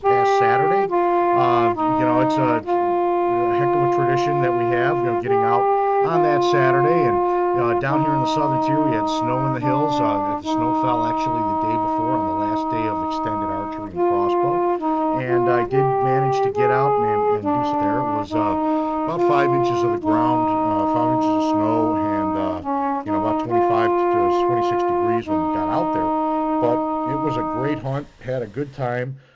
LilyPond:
\new Staff \with { instrumentName = "saxophone" } { \time 4/4 \tempo 4 = 69 g'4 f'4 dis'4 f'4~ | f'2 g'4 f'4~ | f'4 dis'2 d'4 | dis'1 |
f'4 dis'8 f'8 g'4 gis'4 | d'4 dis'4 f'4 dis'4~ | dis'2 cis'8 dis'8 f'4~ | f'4 dis'2. | }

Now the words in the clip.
past Saturday. Uh, you know, it's a a heck of a tradition that we have, you know, getting out on that Saturday. And uh, down here in the southern tier, we had snow in the hills. Uh, the snow fell actually the day before on the last day of extended archery and crossbow. And I did manage to get out and, and do something there. It was uh, about five inches of the ground, uh, five inches of snow, and, uh, you know, about 25 to 26 degrees when we got out there. But it was a great hunt, had a good time.